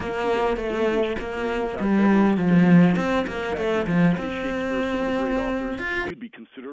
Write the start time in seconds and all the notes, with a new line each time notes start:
0.00 A#3
0.56 A3
1.19 A#3
1.80 G3
2.37 F3
2.96 C4
3.27 A#3
3.56 A3
3.86 F3
4.17 C4
5.78 F4